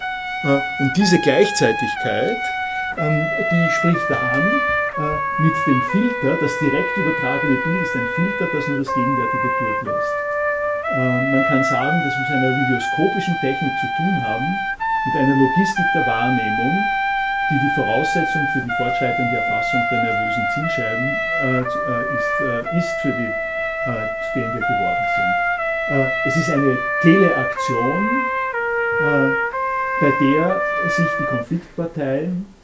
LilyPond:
\new Staff \with { instrumentName = "trumpet" } { \time 4/4 \tempo 4 = 61 fis''4 gis''4 fis''4 e''4 | d''4 cis''4 b'2~ | b'4 c''4 d''4 e''4 | fis''4 g''2 a''4 |
g''2. f''4~ | f''4 e''4 d''4 e''4~ | e''4 f''4 e''4 d''4 | c''4 ais'4 c''4 d''4 | }